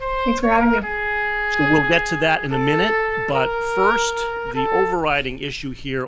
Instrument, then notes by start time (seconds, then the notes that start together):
oboe
0.00 C5
0.41 C#5
0.59 A#4
0.82 G#4
2.50 A4
3.33 A#4
4.55 A4